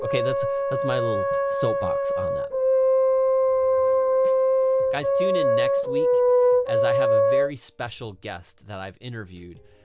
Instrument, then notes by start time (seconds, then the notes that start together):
horn
0.00 C#5
2.50 C5
5.00 C#5
5.84 B4
6.65 C#5